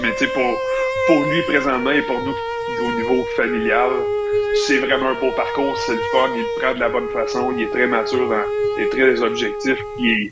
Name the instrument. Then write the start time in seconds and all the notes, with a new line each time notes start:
violin
0.00 C5
1.72 A#4
3.43 G#4
5.06 A#4
6.79 G#4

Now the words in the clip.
Mais tu sais, pour, pour lui présentement et pour nous au niveau familial, c'est vraiment un beau parcours, c'est le fun, il le prend de la bonne façon, il est très mature dans, et très objectif,